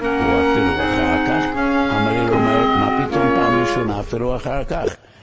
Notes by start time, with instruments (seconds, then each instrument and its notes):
0.00 double bass A#3, clarinet C#4, flute A#4, oboe F#5
0.76 double bass C4, clarinet D#4, flute G#4
1.54 clarinet C#4, double bass C#4, oboe F5
2.30 double bass G#3, clarinet C4, oboe D#5
2.69 flute F#4
3.08 double bass A#3, clarinet C#4, flute F4, oboe C#5
3.48 double bass G#3, clarinet F4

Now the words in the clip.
או אפילו אחר כך? המרעיל אומר, מה פתאום פעם ראשונה, אפילו אחר כך,